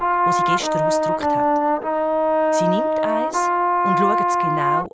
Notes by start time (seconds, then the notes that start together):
0.00 F4
0.61 D#4
1.20 D4
1.82 D#4
3.33 F4